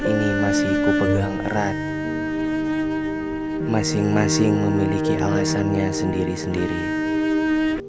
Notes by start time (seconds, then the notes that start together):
0.00 D4
1.20 D#4
3.60 D#3
6.57 D#4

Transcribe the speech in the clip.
ini masih kupegang erat. Masing-masing memiliki alasannya sendiri-sendiri.